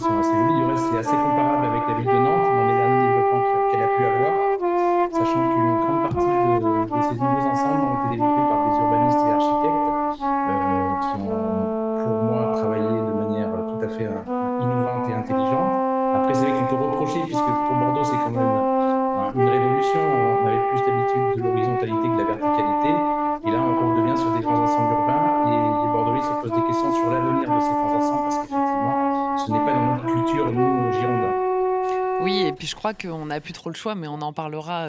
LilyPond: \new Staff \with { instrumentName = "saxophone" } { \time 4/4 \tempo 4 = 59 e'4 d'4 g'2~ | g'8 f'8 e'4 f'8 e'16 d'16 cis'4 | d'2 cis'4 a4~ | a2 b4 c'4~ |
c'4 d'4 c'4 g'4~ | g'4 fis'8 e'8 d'4 e'4 | d'2 e'4 d'4 | cis'4 d'8 e'8 fis'2 | }